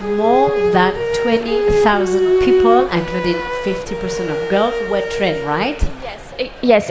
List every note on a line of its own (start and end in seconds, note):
0.00 0.95 G#4
0.95 1.43 A#4
1.46 1.92 G#4
1.92 2.88 F#4
2.88 3.84 B4
3.86 5.80 A#4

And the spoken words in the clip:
More than 20,000 people, including 50% of girls, were trained, right? Yes. Yes,